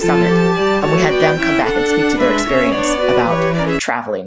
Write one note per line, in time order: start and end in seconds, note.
0.00 0.57 F3
0.00 0.28 F4
0.00 0.55 A4
0.00 1.09 A5
0.28 0.81 G4
0.55 0.84 G3
0.55 0.80 D5
0.80 1.10 A3
0.80 1.36 F#4
0.80 1.07 C#5
1.07 1.36 B3
1.07 1.35 D5
1.07 1.63 G5
1.36 1.63 C#4
1.36 1.65 E4
1.36 1.62 E5
1.62 2.18 D4
1.62 2.47 D4
1.62 2.15 A4
1.62 2.19 F#5
2.15 2.46 G#3
2.15 2.43 B4
2.15 2.71 E5
2.46 2.71 A#3
2.46 2.75 C#4
2.46 3.00 C#5
2.71 3.25 B3
2.71 2.98 D4
2.71 3.25 D5
2.98 3.25 F#4
2.98 3.55 B4
3.25 3.79 E3
3.25 3.54 G4
3.25 3.54 C#5
3.54 3.79 C#4
3.54 3.66 A#4
3.54 3.67 D5
3.66 3.79 G#4
3.66 3.79 E5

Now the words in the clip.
summit. And we had them come back and speak to their experience about traveling,